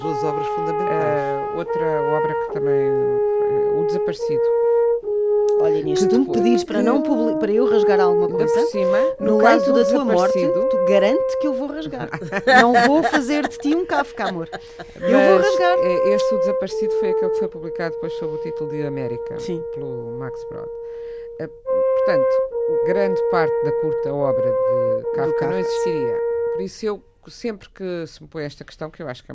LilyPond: \new Staff \with { instrumentName = "horn" } { \time 4/4 \tempo 4 = 72 gis'2 ais'4 gis'4~ | gis'4 ais'4 gis'4 fis'8 f'8 | dis'4 gis'4 ais'8 c''8 cis''4 | c''2 ais'2~ |
ais'2 c''2 | a'4 ais'2.~ | ais'2 c''4 ais'4~ | ais'4 c''4 ais'2 | }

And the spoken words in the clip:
duas obras fundamentais. Eh, outra obra que também. eh, o Desaparecido. Olha, Inês, se tu me pedires para, que- não para eu rasgar alguma coisa, cima, no, no, caso da tua morte, tu garante que eu vou rasgar. não vou fazer de ti um Kafka, amor. Eu vou Mas, rasgar. eh, Este, o Desaparecido, foi aquele que foi publicado depois sob o título de América, Sim. pelo Max Brod. Eh, portanto, grande parte da curta obra de Kafka, não Kafka, existiria. Por isso, eu sempre que se me põe esta questão, que eu acho que é